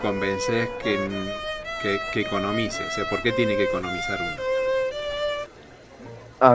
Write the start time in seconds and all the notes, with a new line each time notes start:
0.00 B4
0.81 C#5
1.10 D#5
1.64 E5
2.19 D#5
2.71 E5
3.27 C5
3.83 F5
4.37 C5
4.91 D5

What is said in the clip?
convences que, que, economice, o sea, ¿por qué tiene que economizar uno? A